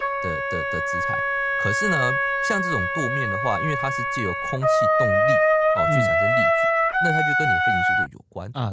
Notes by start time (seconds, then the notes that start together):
0.00 C#5
4.62 D#5
5.75 E5
6.92 F#5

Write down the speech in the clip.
的的的姿态。可是呢，像这种舵面的话，因为它是借由空气动力哦去产生力矩。那它就跟你的飞行速度有关啊。